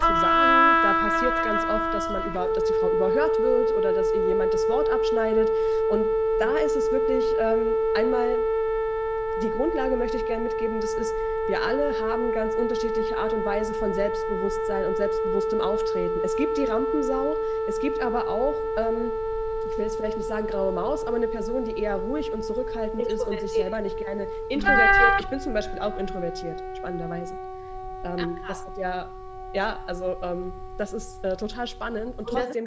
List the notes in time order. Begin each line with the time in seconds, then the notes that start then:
0.00 E4
2.38 A4
24.63 G4
25.21 F#4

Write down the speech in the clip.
zu sagen, da passiert es ganz oft, dass man über, dass die Frau überhört wird oder dass ihr jemand das Wort abschneidet und da ist es wirklich ähm, einmal die Grundlage möchte ich gerne mitgeben, das ist, wir alle haben ganz unterschiedliche Art und Weise von Selbstbewusstsein und selbstbewusstem Auftreten. Es gibt die Rampensau, es gibt aber auch, ähm, ich will jetzt vielleicht nicht sagen graue Maus, aber eine Person, die eher ruhig und zurückhaltend ist und sich selber nicht gerne introvertiert. Ich bin zum Beispiel auch introvertiert, spannenderweise. Ähm, das hat ja ja, also ähm, das ist äh, total spannend und, und trotzdem